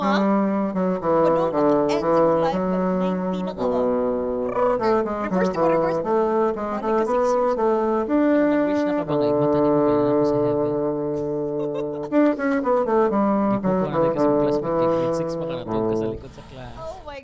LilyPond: \new Staff \with { instrumentName = "bassoon" } { \time 4/4 \tempo 4 = 119 g4. fis8 e4 d4 | e4 fis2 b,4~ | b,4 b8 a8 gis8 fis8 e4 | a4 gis8 a8 b4 a4 |
d'2 d2~ | d1 | d'8 cis'8 b8 a8 g4 fis8 e8 | d4 e2 a,4 | }